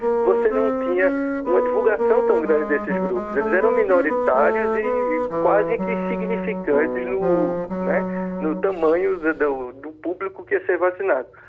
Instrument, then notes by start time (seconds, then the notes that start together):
bassoon
0.00 A#3
0.49 C4
0.96 C#4
1.44 B3
1.97 A#3
2.43 G#3
2.88 F#3
3.14 G#3
3.38 A3
3.59 B3
3.87 C#4
4.07 B3
4.34 A3
4.81 B3
5.29 E3
5.77 F#3
6.68 B2
7.20 F3
7.69 F#3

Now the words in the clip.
você não tinha uma divulgação tão grande desses grupos. Eles eram minoritários e, quase que significantes no, né, no tamanho do, do público que ia ser vacinado.